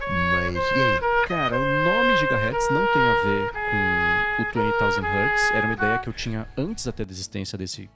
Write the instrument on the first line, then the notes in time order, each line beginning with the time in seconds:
oboe
0.00 C#5
0.54 C5
1.01 A#4
1.28 D#5
1.52 C5
2.52 A#4
3.54 G#4
4.55 A#4
5.01 G#4
5.78 F#4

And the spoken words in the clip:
Mas e aí? Cara, o nome gigahertz não tem a ver com o 20,000 Hz. Era uma ideia que eu tinha antes até da existência desse.